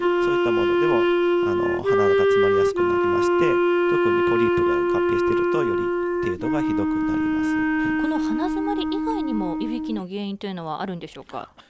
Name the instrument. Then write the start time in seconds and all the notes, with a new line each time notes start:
clarinet
0.00 F4
1.83 G4
2.73 F4
6.38 D#4